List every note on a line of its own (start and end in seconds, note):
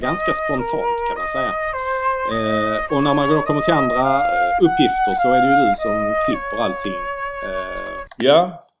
0.01 0.58 D#5
0.58 1.15 A#4
1.15 1.72 D#5
1.72 2.30 C5
2.30 2.88 D#5
2.88 3.45 C#5
3.45 4.03 D#5
4.03 4.61 F5
4.63 5.18 F#5
5.18 5.76 F5
5.78 6.32 D#5
6.32 8.05 C#5